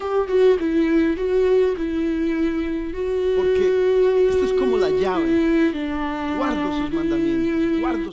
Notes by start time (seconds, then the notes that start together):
0.00 G4
0.28 F#4
0.59 E4
1.16 F#4
1.76 E4
2.93 F#4
5.14 E4
5.73 D4
6.91 E4